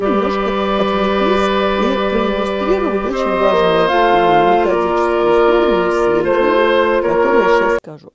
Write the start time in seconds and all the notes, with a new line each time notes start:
0.00 G3 G4 B4 D5
3.10 C4 C5 D#5
3.50 A#3
3.87 A3 F4 F5
4.67 A#3 A#4 D5
6.24 A3 C5
7.01 A#3 A#4 C#5